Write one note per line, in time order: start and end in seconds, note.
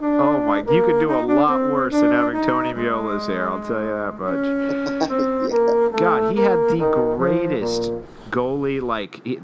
0.00 0.63 D4
0.66 1.06 A#3
1.06 1.27 D#4
1.27 1.47 D4
1.47 1.89 C4
1.90 2.32 D4
2.32 2.74 D#4
2.75 4.21 G#3
4.21 5.06 C#4
5.08 5.50 C4
5.50 5.91 A#3
5.91 6.33 A3
6.35 6.77 A#3
6.78 7.18 D#3
7.18 7.58 F3
7.58 8.01 A#2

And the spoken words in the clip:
Oh my, you could do a lot worse than having Tony Meola's hair. I'll tell you that much. yeah. God, he had the greatest goalie like